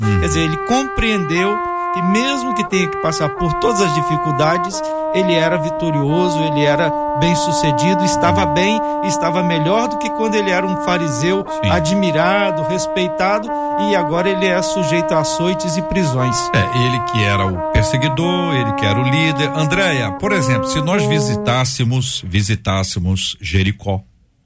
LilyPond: \new Staff \with { instrumentName = "trombone" } { \time 4/4 \tempo 4 = 89 g'2 f'2 | g'4 f'2 dis'4~ | dis'4 d'2.~ | d'1~ |
d'4 dis'2. | d'4 dis'2. | f'2 dis'4 cis'4~ | cis'2 c'4 gis4 | }